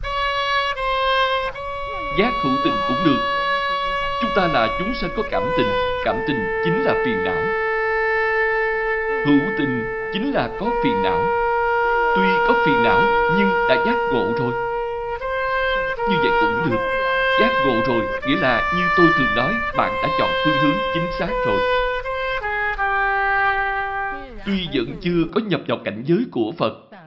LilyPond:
\new Staff \with { instrumentName = "oboe" } { \time 4/4 \tempo 4 = 79 cis''4 c''4 cis''2~ | cis''2. b'4 | a'1~ | a'2 ais'2~ |
ais'1 | c''4 ais'4 c''2 | d''2 c''2 | b'4 c''8 gis'8 g'2 | }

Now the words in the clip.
Giác hữu tình cũng được. Chúng ta là chúng sanh có cảm tình. Cảm tình chính là phiền não. Hữu tình chính là có phiền não. Tuy có phiền não, nhưng đã giác ngộ rồi. Như vậy cũng được. Giác ngộ rồi, nghĩa là như tôi thường nói, bạn đã chọn phương hướng chính xác rồi. Tuy vẫn chưa có nhập vào cảnh giới của Phật,